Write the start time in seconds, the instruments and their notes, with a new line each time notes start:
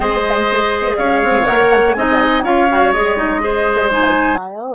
0.00 bassoon G#3, clarinet G#4, oboe C5, flute D#5
0.97 bassoon C#4, oboe C#5, flute F5
1.23 bassoon C4
1.43 bassoon A#3, clarinet A#4, flute F#5
1.93 bassoon C4, clarinet D#4, oboe D#5, flute G#5
2.43 bassoon C#4, clarinet F4, oboe C#5, flute F5
2.70 clarinet F#4
2.91 bassoon G#3, clarinet G#4, flute D#5
3.17 clarinet D#4
3.40 clarinet G#4, oboe C5
3.91 clarinet D#4, flute G#5